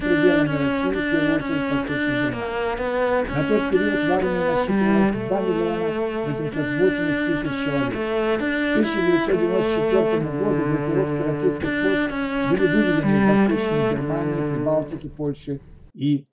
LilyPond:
\new Staff \with { instrumentName = "cello" } { \time 4/4 \tempo 4 = 129 d'4 cis'4 d'4 cis'4 | d'4 ais4 b4 cis'4 | d'4 b4 g4 a4~ | a2 d'2 |
cis'4 a4 d'4 e'4 | a2 d2~ | d4 d'4 cis'4 d'4 | g4 a4 d2 | }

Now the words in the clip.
пределами России, в первую очередь в Восточной Германии. На тот период в армии насчитывалось 2 миллиона 880 тысяч человек. К 1994 году группировки российских войск были выведены из Восточной Германии, Прибалтики, Польши и